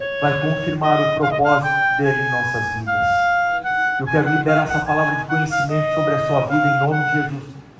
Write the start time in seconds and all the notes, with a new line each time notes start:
0.00 C#5
0.81 D#5
1.21 F5
1.30 D#5
1.43 F5
1.62 G5
2.02 G#5
2.86 F5
3.62 F#5
4.05 G#5
4.24 F#5
4.46 F5
4.67 F#5
4.85 G#5
5.28 F#5
5.49 F5
5.68 D#5
6.48 F5
6.90 F#5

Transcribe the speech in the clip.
vai confirmar o propósito dele em nossas vidas. Eu quero liberar essa palavra de conhecimento sobre a sua vida em nome de Jesus.